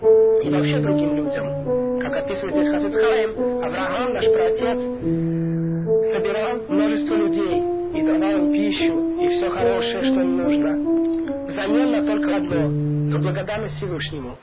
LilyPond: \new Staff \with { instrumentName = "tuba" } { \time 4/4 \tempo 4 = 144 a4 d4 d'4 cis'4 | b4 cis'4 d'4 a4 | b4 cis'8 b8 a4 b4 | e2 a2 |
d'4 e'4 f'4 dis'4 | d'4 e'4 f'4 ais4 | c'4 d'4 e'4 cis'4 | d'2 d2 | }